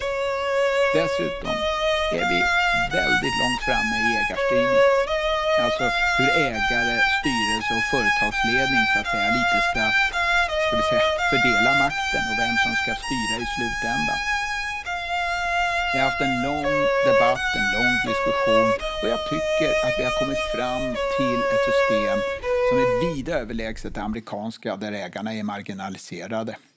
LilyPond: \new Staff \with { instrumentName = "violin" } { \time 4/4 \tempo 4 = 83 cis''2 dis''4 f''4 | fis''8 ais''8 gis''4 cis''4 dis''4 | f''4 g''4 ais''8 gis''4 g''8~ | g''8 f''4 g''8 f''8 dis''4 f''8~ |
f''8 g''4. ais''8 gis''4.~ | gis''8 f''2~ f''8 cis''4 | fis''4 cis''4 dis''2~ | dis''4 cis''2 b'4 | }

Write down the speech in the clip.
Dessutom är vi väldigt långt framme i ägarstyrning. Alltså hur ägare, styrelse och företagsledning så att säga lite ska, ska vi säga, fördela makten och vem som ska styra i slutändan. Vi har haft en lång debatt, en lång diskussion och jag tycker att vi har kommit fram till ett system som är vida överlägset det amerikanska där ägarna är marginaliserade